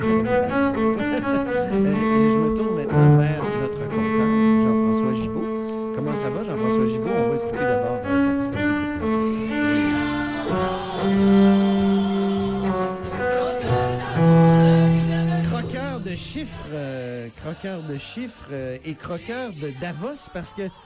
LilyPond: \new Staff \with { instrumentName = "double bass" } { \time 4/4 \tempo 4 = 123 a8 b8 cis'8 a8 d'8 cis'8 b8 g8 | a2 d4 gis4 | a1~ | a8 gis4 a4 ais4 b8~ |
b8 cis'4 d'4 a4 d'8~ | d'4. fis4 g4.~ | g2 fis4 b4 | b,4 e2. | }